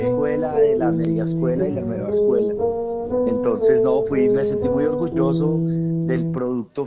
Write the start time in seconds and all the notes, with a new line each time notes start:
0.00 B3
0.52 A3
0.78 E3
1.56 F#3
2.06 G#3
2.58 A#3
3.09 B3
3.59 A3
4.10 G#3
4.61 B3
5.11 E3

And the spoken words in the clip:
Sí. escuela, de la media escuela y la nueva escuela. Entonces, no, fui, me sentí muy orgulloso del producto